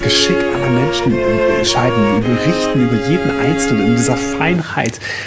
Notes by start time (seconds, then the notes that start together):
0.00 C#4 F4 G#4 C#5
0.54 A#3 A#4
1.10 A3 C5
1.65 A#3 A#4 C#5
2.21 C4 D#4 G#4 D#5
2.77 C#4 F5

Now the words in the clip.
Geschick aller Menschen entscheiden, über richten über jeden Einzelnen in dieser Feinheit